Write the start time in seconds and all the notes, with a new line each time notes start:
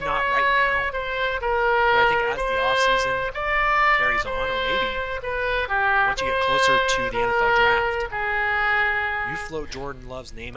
0.00 C#5
0.92 C5
1.41 A#4
2.36 C5
3.34 D5
4.25 C5
5.23 B4
5.68 G4
6.17 C5
7.13 A#4
8.11 G#4